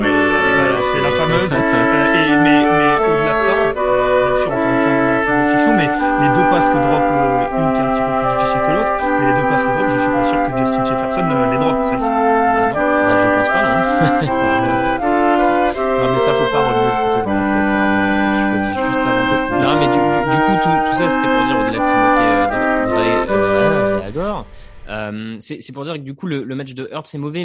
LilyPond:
<<
  \new Staff \with { instrumentName = "flute" } { \time 4/4 \tempo 4 = 80 d''2 e''4 fis''4 | e''4 d''4 e''4 fis''4 | g''4 f''4 e''4 d''4 | g''4. f''8 e''2 |
f''4 d''4 e''8 f''8 g''4 | f''4 e''4 fis''4 g''4~ | g''2 f''4 g''4 | gis''4 g''8 f''8 dis''4 d''4 | }
  \new Staff \with { instrumentName = "oboe" } { \time 4/4 a'4 b'4 a'4. d''8 | cis''4 b'4 a'2 | g'1~ | g'1 |
a'4 g'2 c''8 b'8 | a'8 b'8 c''2 b'4~ | b'4 c''4~ c''16 ais'4.~ ais'16 | c''4 d''4 g'8 a'8 b'4 | }
  \new Staff \with { instrumentName = "clarinet" } { \time 4/4 fis'2 e'4 d'8 a'8~ | a'8 g'8 fis'4 e'4 d'4~ | d'2 c'2 | d'8 c'8 d'4 c'2~ |
c'4 d'4 c'8 d'8 e'4 | f'4 g'4 a'4 d'4~ | d'4 dis'4 f'4 dis'4~ | dis'4 d'4 dis'8 f'8 g'4 | }
  \new Staff \with { instrumentName = "bassoon" } { \time 4/4 d'8 cis'8 b4 cis'4 d'4 | a4 b4 cis'4 d'4 | b2 c'2 | b2 c'4 b4 |
a4 b4 c'4 c4 | d'4 c'8 ais8 a4 g4~ | g4 c'4 d'4 dis'4 | c'4 b4 c'4 g4 | }
>>